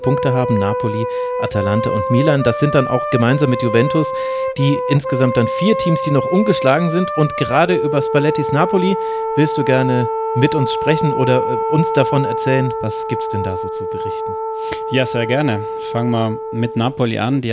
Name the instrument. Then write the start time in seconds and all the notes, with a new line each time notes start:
saxophone
0.00 B4
1.51 C5
2.37 D5
3.26 C5
4.54 B4
5.03 C5
6.74 D5
7.61 A4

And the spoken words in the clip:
Punkte haben: Napoli, Atalanta und Milan. Das sind dann auch gemeinsam mit Juventus die insgesamt dann vier Teams, die noch ungeschlagen sind. Und gerade über Spallettis Napoli willst du gerne mit uns sprechen oder äh, uns davon erzählen. Was gibt es denn da so zu berichten? Ja, sehr gerne. Fangen wir mit Napoli an. Die